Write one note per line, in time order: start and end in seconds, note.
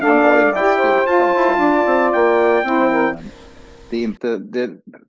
0.00 0.53 D4
0.00 0.53 A4
0.00 0.76 D5
0.00 0.53 F5
0.55 1.06 E4
0.55 1.05 G4
0.55 1.06 G5
0.76 1.55 C5
1.05 2.63 F4
1.05 1.32 F4
1.05 2.11 A5
1.35 1.57 E4
1.57 1.83 D4
1.57 2.64 D5
1.86 2.12 C4
2.12 2.63 A#3
2.12 3.17 G5
2.63 3.15 C4
2.63 3.16 E4
2.63 2.89 C5
2.89 3.15 A#4